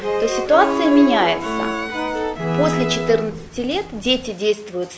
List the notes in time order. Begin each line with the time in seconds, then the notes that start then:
0.00 G#3 G#4 C5 D#5
0.25 F#4
0.46 C#4 E4 G#4 C#5
1.17 B3
1.40 A3 C#5 F#5
1.90 B3 D#4 B4
2.13 A4
2.35 E3 B3 G#4 E5